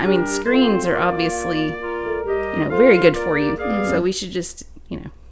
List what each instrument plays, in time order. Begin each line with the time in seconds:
0.00 tuba G3, clarinet D4, saxophone G4, trumpet A#4
0.44 tuba A3, clarinet C4, saxophone F4, trumpet C5
0.89 clarinet A#3, tuba A#3, trumpet D5
1.79 clarinet F4, saxophone A#4
2.03 tuba A3
2.23 tuba G3, clarinet G4, trumpet D#5
2.67 tuba A3, clarinet F4, saxophone C5, trumpet F5
3.12 tuba A#3, saxophone A#4, trumpet D5
3.36 clarinet G4
3.55 clarinet G#4, saxophone D5, trumpet F5
3.68 tuba B3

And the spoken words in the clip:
I mean, screens are obviously, you know, very good for you. Mm-hmm. So we should just, you know,